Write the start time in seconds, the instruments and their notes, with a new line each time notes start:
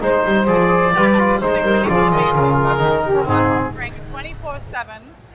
0.00 double bass G#3, trombone D#4, oboe C5, saxophone C5
0.24 double bass G3
0.46 double bass F3, trombone G#4, oboe D5
0.95 double bass G3, trombone G4, saxophone B4
1.18 trombone F4
1.39 double bass G#3, trombone D#4, saxophone C5, oboe C5
1.62 double bass G3, saxophone A#4
1.88 double bass F3, trombone F4, saxophone G#4, oboe D5
2.11 double bass D#3, oboe D#5
2.34 double bass C#3, oboe A#4
2.78 double bass D#3, trombone D#4
3.03 saxophone G4
3.13 trombone C#4
3.24 double bass G#2, trombone C4, saxophone D#4, oboe G#4